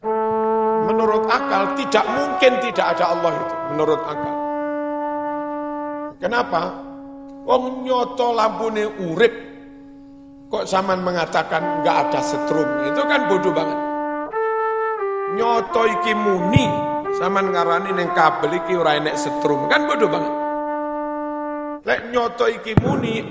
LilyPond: \new Staff \with { instrumentName = "trombone" } { \time 4/4 \tempo 4 = 88 a2 cis'4 fis'4 | e'2 d'2~ | d'4 cis'2.~ | cis'1~ |
cis'4 d'2.~ | d'4 a'4 g'4 f'4 | d'4 g'4. f'8 e'4 | d'1 | }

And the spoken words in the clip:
menurut akal tidak mungkin tidak ada Allah itu menurut akal kenapa wong nyoto lampune urip Kok zaman mengatakan nggak ada setrum? Itu kan bodoh banget. Nyoto iki muni, zaman ngarani neng kabel iki ora enek setrum, kan bodoh banget. Lek nyoto iki muni